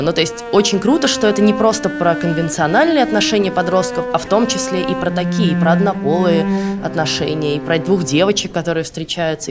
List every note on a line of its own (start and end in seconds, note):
0.00 0.85 A#3
0.85 1.69 C4
1.69 2.54 D4
2.57 3.36 D#4
3.36 4.21 B3
4.26 5.07 C4
5.07 5.92 F3
5.93 6.78 G3
6.78 8.47 C3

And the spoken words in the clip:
Ну, то есть очень круто, что это не просто про конвенциональные отношения подростков, а в том числе и про такие, и про однополые отношения, и про двух девочек, которые встречаются,